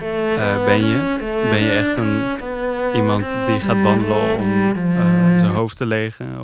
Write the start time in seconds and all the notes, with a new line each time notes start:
0.00 A3
0.40 B3
0.80 C#4
1.20 A3
1.58 D4
1.99 C#4
2.39 B3
3.20 C4
3.61 G3
4.00 A3
4.39 G3
4.75 F3